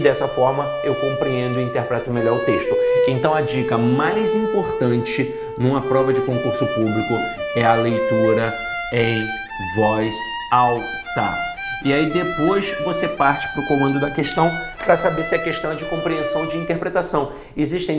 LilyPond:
\new Staff \with { instrumentName = "violin" } { \time 4/4 \tempo 4 = 114 d''1 | cis''4 b'4 a'2~ | a'2. g'4 | d''4 f''4 d''4 c''4 |
f''4 g''4 a''4 ais''4 | a''8 g''8 f''4 g''8 f''8 e''4 | d''4 g''2 fis''4 | e''2 d''2 | }